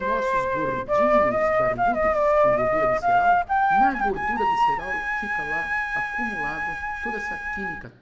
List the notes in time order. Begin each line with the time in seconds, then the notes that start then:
0.00 C5
0.87 D5
1.31 D#5
1.77 F5
1.93 D#5
2.14 D5
2.57 D#5
3.01 F5
3.48 G5
3.93 G#5
4.00 G5
4.15 G#5
4.36 A#5
4.78 G#5